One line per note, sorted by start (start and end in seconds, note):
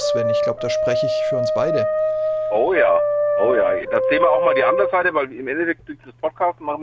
0.00 0.55 D5
0.57 2.74 D#5
2.74 3.83 D5
3.84 4.93 C5